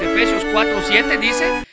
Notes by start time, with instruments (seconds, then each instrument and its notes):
0.00 cello C#4, viola E4, violin A4 E5
0.40 cello D4, viola D4, violin F#5
0.83 cello C#4
1.23 cello B3, violin B4 G#5